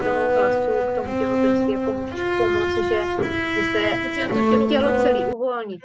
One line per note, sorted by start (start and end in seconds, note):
0.00 1.06 B3
1.06 2.11 C4
2.11 3.19 F4
3.21 4.29 E4
4.30 4.81 A3
4.81 5.33 B3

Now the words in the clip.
toho hlasu k tomu těhotenství jako můžeš pomoct, že, že se to tělo, to tělo uvolnit, celý uvolnit.